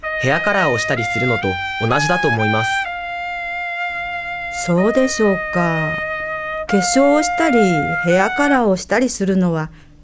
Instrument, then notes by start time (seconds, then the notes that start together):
trumpet
0.03 D#5
0.96 F5
1.42 G5
1.90 G#5
2.38 G5
2.85 F5
4.76 D#5
6.68 F5
8.09 F#5